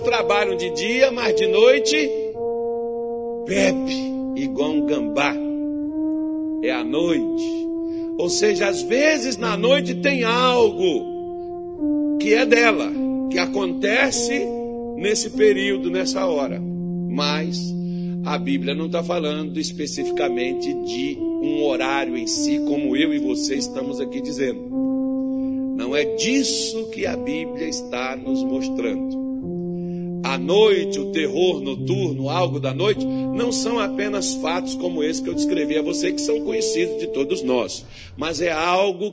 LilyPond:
\new Staff \with { instrumentName = "tuba" } { \time 4/4 \tempo 4 = 51 ais4 a4 ais4 c'4 | d'4 dis'4 e'4 f'4 | f4 f'4 d'4 c'4 | ais4 c'4 f2~ |
f4 f'4 e'4 d'4 | b4 c'4 a4 b4 | c'4 f4 g4 c4 | c'2 d'4 a4 | }